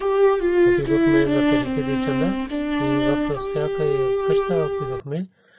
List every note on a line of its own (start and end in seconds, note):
0.00 0.39 G4
0.39 0.81 F4
0.86 1.26 E4
1.26 1.64 D4
1.64 2.47 C4
2.50 3.33 D4
3.34 5.00 G4